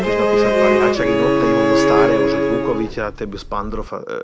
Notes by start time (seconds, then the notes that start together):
0.00 G#3 G#4 C5 D#5
0.51 F#4
0.94 C#3 E4 G#4 C#5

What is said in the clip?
ćeš napisat par jačak i notne imamo stare, už od Vukovića, tebi Spandrofa,